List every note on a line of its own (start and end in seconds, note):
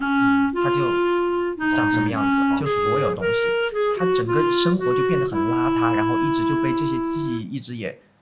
0.00 0.52 C#4
0.53 1.57 F4
1.57 2.10 D#4
2.11 2.62 C#4
2.62 3.15 G#4
3.19 3.72 A#4
3.72 3.97 G#4
3.97 4.23 F#4
4.25 4.76 F4
4.76 5.30 F#4
5.30 7.42 E4